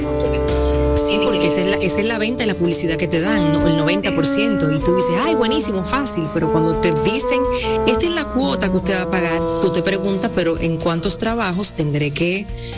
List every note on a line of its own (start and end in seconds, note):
0.00 3.20 D3
3.22 4.02 D4
4.02 4.79 C#4
4.79 5.19 B3
5.21 5.60 A3
5.60 6.39 G#3
6.39 7.19 A3
7.19 7.59 B3
7.61 8.01 A3
8.03 8.40 G#3
8.40 8.80 F#3
8.80 11.20 E3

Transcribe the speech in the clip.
monto Sí, porque esa es la venta y la publicidad que te dan, el 90%. Y tú dices, ay, buenísimo, fácil. Pero cuando te dicen, esta es la cuota que usted va a pagar, tú te preguntas, pero ¿en cuántos trabajos tendré que